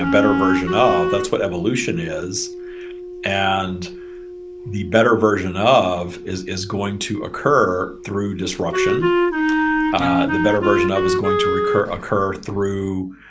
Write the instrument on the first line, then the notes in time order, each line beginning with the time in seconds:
clarinet
0.00 C#4
0.64 F#4
1.27 F4
8.70 F#4
9.00 F4
9.31 D#4
9.97 C#4
10.27 D#4
10.59 F4
10.92 F#4
11.21 G#4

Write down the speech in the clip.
a better version of that's what evolution is and the better version of is, is going to occur through disruption. Uh, the better version of is going to recur, occur through